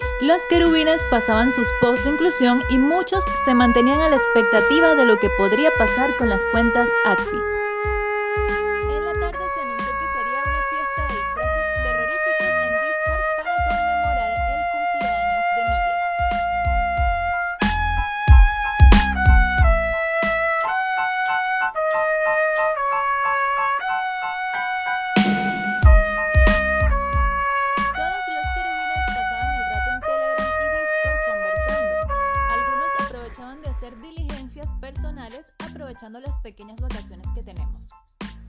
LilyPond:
\new Staff \with { instrumentName = "trumpet" } { \time 4/4 \tempo 4 = 58 b'2. cis''4 | ais'4 b'4 ais'4 gis'4~ | gis'4 cis''2 dis''4~ | dis''4 f''2.~ |
f''4 gis''4. fis''8 e''4 | fis''4 dis''4 cis''4 fis''4~ | fis''4 dis''4 cis''4 fis''4~ | fis''4 dis''2 cis''4 | }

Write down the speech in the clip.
Los querubines pasaban sus posts de inclusión y muchos se mantenían a la expectativa de lo que podría pasar con las cuentas Axi tarde se anunció que se haría una fiesta de disfraces terroríficos en de Miguel. Todos los querubines pasaban el rato en Telegram y Discord conversando. Algunos aprovechaban de hacer diligencias personales aprovechando las pequeñas vacaciones que tenemos.